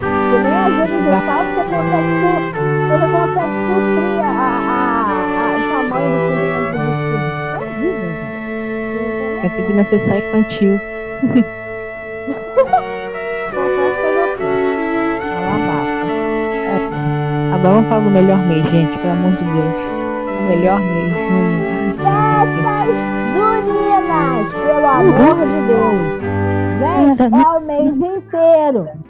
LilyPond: <<
  \new Staff \with { instrumentName = "trumpet" } { \time 4/4 \tempo 4 = 71 g'8 a'8 b'4 c''4 a'4 | b'4 a'4 d''4 e''4 | fis''4 e''2.~ | e''2. fis''8 e''8 |
d''4 e''4 fis''4 e''4 | fis''1 | e''2 d''4 b'4 | cis''4 d''4 b'4 g'4 | }
  \new Staff \with { instrumentName = "saxophone" } { \time 4/4 d'4 g'2 a'4 | d'4 e'4 a'4 b'8 cis''8 | d''4 cis''2.~ | cis''1 |
b'4 a'2.~ | a'2. b'4~ | b'4 a'8 g'8 fis'4 g'4~ | g'4 a'4 g'4 d'4 | }
  \new Staff \with { instrumentName = "viola" } { \time 4/4 b8 c'8 d'4 e'4 fis'4 | g'4 cis'4 d'4 g'4 | a'1~ | a'2. ais'4 |
fis'8 g'8 fis'8 e'8 d'4. cis'8 | d'1~ | d'4 cis'4 d'2 | e'4 d'2 b4 | }
  \new Staff \with { instrumentName = "double bass" } { \time 4/4 g4. fis8 e4 d4 | g2 fis4 e4 | d4 a2.~ | a2. fis4 |
b4 cis'4 d'4 a4 | d2 d'8 cis'8 b8 a8 | g4 a4 d4 g4 | fis8 e8 fis8 d8 g4 g,4 | }
>>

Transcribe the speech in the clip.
Porque nem as vezes de salto você consegue, su você consegue suprir a, a- a- o tamanho do comprimento do vestido. Isso é horrível, gente. Vocês não tem Vai ter que ir na sessão infantil. Confesso que eu já fui. Mas lá abafa. Agora vamos falar do melhor mês, gente, pelo amor de Deus. O melhor mês, junho. Ai. Festas juninas, pelo amor de Deus. Gente, é o mês inteiro.